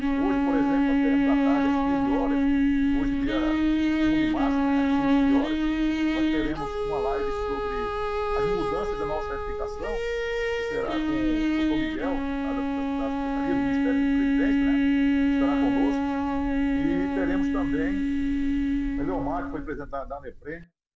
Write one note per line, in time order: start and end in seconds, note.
0.00 3.27 C#4
3.27 4.36 D#4
4.36 5.43 C#4
5.43 6.52 D#4
6.56 9.83 G#4
9.83 10.88 A#4
10.88 11.97 D#4
12.00 19.64 C#4